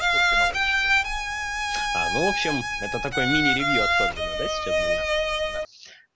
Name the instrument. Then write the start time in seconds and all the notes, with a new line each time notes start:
violin
0.00 F5
0.53 G5
1.04 G#5
3.11 F#5
3.59 F5
4.16 D#5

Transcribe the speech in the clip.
шкурки новые решили они. А, ну, в общем, это такой мини-ревью от Корбина, да, сейчас было? Да. да.